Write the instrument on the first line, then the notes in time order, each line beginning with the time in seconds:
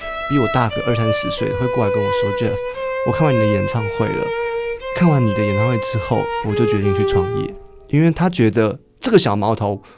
violin
0.00 E5
0.70 D5
1.37 B4
2.73 C5
3.75 A#4
4.80 C5
6.12 A#4
6.50 G#4
6.82 G4